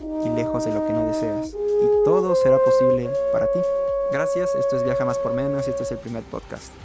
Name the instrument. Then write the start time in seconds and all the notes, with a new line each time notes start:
horn
0.00 D#4
1.53 G#4
2.25 C5
3.02 C#5